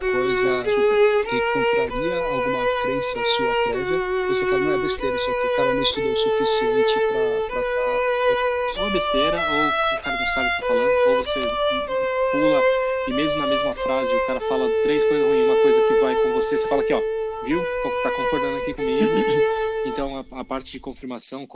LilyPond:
\new Staff \with { instrumentName = "violin" } { \time 4/4 \tempo 4 = 96 fis'4 gis'4 ais'4 b'4~ | b'4 ais'4 fis'2 | b'4. a'2~ a'8 | b'2 d''4 e''4 |
f''4 b'4 d''4 c''4~ | c''4 d''4 c''4 a'4~ | a'1 | b'2 a'2 | }